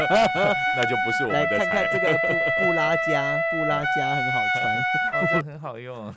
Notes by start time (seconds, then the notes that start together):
0.00 F#5
1.29 E5
3.82 F#5
5.12 E5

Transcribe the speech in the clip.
那就不是我们的菜。看看这个布布拉加，布拉加很好穿， 哦，这很好用。